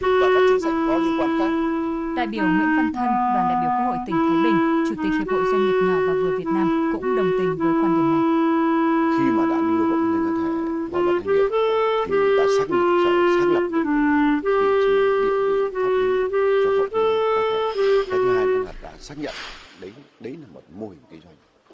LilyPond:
\new Staff \with { instrumentName = "clarinet" } { \time 4/4 \tempo 4 = 103 fis'4 e'2. | dis'4 b2 e'4~ | e'8 dis'8 fis'2 e'4 | fis'4 e'2.~ |
e'2~ e'8. f'8 g'8 a'16~ | a'8. g'4 f'4.~ f'16 e'16 d'16~ | d'8. g'2~ g'16 fis'4 | g'4 a'4. g'8 fis'4 | }